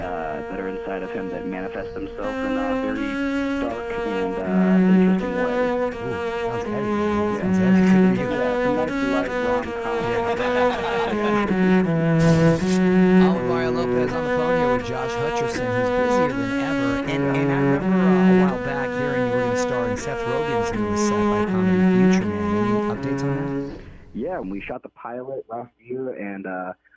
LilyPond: \new Staff \with { instrumentName = "cello" } { \time 4/4 \tempo 4 = 81 ais2. c'4 | cis'4 ais4 fis4 b4 | ais4 gis4 fis4 b4 | cis'8 b8 ais4 b8 ais8 gis8 fis8 |
e4 fis4 b,4 b4 | ais4 b4 cis'4 cis4 | fis4 b2 ais4 | gis4 fis4 gis4 cis4 | }